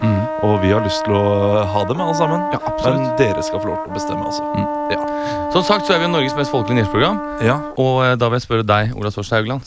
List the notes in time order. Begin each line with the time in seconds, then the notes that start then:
0.00 D#4
1.96 D4
2.60 D#4
3.88 D4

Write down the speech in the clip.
Mm. Og vi har lyst til å ha dem alle sammen. Ja. Men dere skal få lov til å bestemme, altså. Mm. Ja. Som sagt så er vi Norges mest folkelige nisjeprogram. ja. Og da vil jeg spørre deg, Ola Svarstad Haugland.